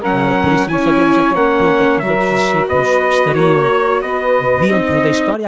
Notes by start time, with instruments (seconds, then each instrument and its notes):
0.00 bassoon F#3, viola C#4, saxophone A#4, trumpet F#5
0.68 bassoon C#4, viola E4, saxophone C#5, trumpet G#5
1.34 bassoon A#3, viola C#4, trumpet F#5
1.99 bassoon F#3, viola F#4, trumpet E5
2.05 saxophone A#4
2.67 bassoon B3, saxophone B4, trumpet D#5
3.34 bassoon A#3, trumpet C#5, saxophone C#5
4.01 bassoon B3, saxophone B4, trumpet D#5
4.68 bassoon C4, viola D#4, saxophone D#5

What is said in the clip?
Uh, por isso não sabemos até que ponto é que os outros discípulos estariam dentro da história.